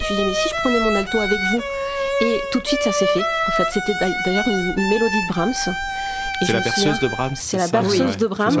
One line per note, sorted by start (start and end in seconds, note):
0.00 0.52 D#5
0.52 1.05 E5
1.06 1.58 F#5
1.58 2.64 C#5
2.65 3.18 D5
3.18 3.71 E5
3.71 4.76 F#5
4.76 5.30 A5
5.34 7.41 G5